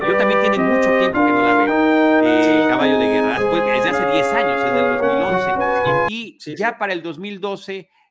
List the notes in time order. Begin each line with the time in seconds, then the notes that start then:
0.00 G3 G4 B4 D5
0.55 C4 C5 D#5
1.12 D4 F4 A#4 F5
1.66 D#4 G5
2.24 F#5
2.78 C4 G#4 G#5
3.36 G#3 G#4 C5
3.87 C#4 C#5 F5
4.71 B3
4.98 A#3 C#4 F#5
5.28 F#3 F#4
5.55 C#4 B4 G#5
5.85 C#3 F4